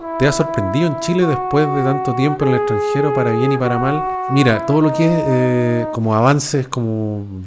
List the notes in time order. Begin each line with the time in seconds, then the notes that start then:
0.00 E4
1.19 F#4
2.39 G#4
3.62 F#4
4.51 E4
4.80 D#4